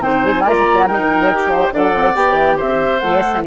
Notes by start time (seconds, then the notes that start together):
0.00 C4 D#4 C5 G5
0.23 G#5
0.43 A#3 F4 D5 A#5
0.86 D#4 A#4 G5
1.32 G4
1.52 C5
1.72 D4 A4 D5 F#5
1.94 C4
2.14 B3 G4 G5
2.56 C4 C5 E5
2.99 A3 A4 F#5